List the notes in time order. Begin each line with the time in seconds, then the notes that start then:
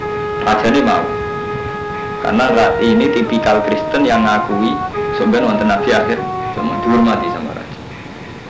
0.00 G#4
2.46 A#4
3.27 D#4
4.12 F4
4.49 F#4
4.93 G#4
5.33 D#4
5.75 G#4
6.16 F#4
6.56 F4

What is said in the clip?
Raja ini mau karena ini tipikal Kristen yang ngakui sebenarnya wonten Nabi akhir sama dihormati sama raja.